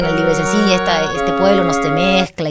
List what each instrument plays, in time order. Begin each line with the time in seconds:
0.00 bassoon F#3, clarinet A#4, oboe C#5, flute F#5
1.11 bassoon C#4, clarinet G#4, flute F5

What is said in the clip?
en el libro dicen, sí, esta, este pueblo no se mezcla